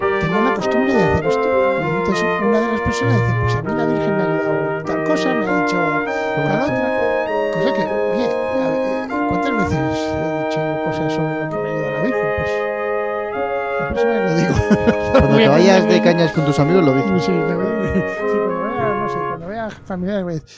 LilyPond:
<<
  \new Staff \with { instrumentName = "trumpet" } { \time 4/4 \tempo 4 = 99 d''4 dis''4 f''4. dis''8 | d''2 ais'2 | dis''4 f''4 g''4 gis''4 | ais''4 gis''2 f''4 |
g''2. dis''4~ | dis''2 f''4 g''4 | gis''2. f''4~ | f''4 dis''4. cis''4. | }
  \new Staff \with { instrumentName = "horn" } { \time 4/4 ais'8 a'8 g'4 c''4 ais'8 a'8 | ais'4. gis'8 g'2 | ais'2. c''4 | cis''4 c''2 ais'4~ |
ais'2. c''4~ | c''2 cis''2 | c''2. gis'4 | ais'2 gis'2 | }
  \new Staff \with { instrumentName = "trombone" } { \time 4/4 g'8 f'8 dis'8 d'8 c'4 f'4~ | f'2 dis'2 | g'4 f'4 dis'2~ | dis'2. f'4 |
dis'1 | gis'2. ais'4 | dis'2. cis'4~ | cis'2 c'4 f'4 | }
  \new Staff \with { instrumentName = "tuba" } { \time 4/4 g4 c'8 ais8 a8 g8 f4 | ais4 ais,4 dis2 | dis'4 d'4 cis'4 c'8 ais8 | gis8 g8 gis8 ais8 c'4 d'4 |
dis'2 dis4 gis4~ | gis2 cis'4 ais4 | gis2. cis'8 c'8 | ais8 gis8 fis4 gis4 cis4 | }
>>